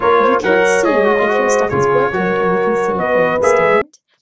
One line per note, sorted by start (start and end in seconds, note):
0.00 0.42 A#3
0.00 0.42 F4
0.00 0.21 A#4
0.00 0.41 C#5
0.21 0.42 C5
0.42 0.85 F#3
0.42 0.85 A#4
0.42 1.29 C#5
0.42 0.84 F#5
0.84 1.70 G#3
0.84 1.04 G#4
0.84 1.69 D#5
1.04 1.15 F#4
1.18 1.28 F4
1.28 1.70 F#4
1.28 1.69 C5
1.69 2.11 C#3
1.69 2.12 F4
1.69 2.11 G#4
1.69 2.96 C#5
2.11 2.96 F#3
2.11 3.40 F#4
2.11 2.99 A#4
2.97 3.40 B3
2.97 3.81 B4
2.97 3.41 D#5
3.41 3.62 A#3
3.41 3.81 G#4
3.41 3.81 E5
3.62 3.81 G#3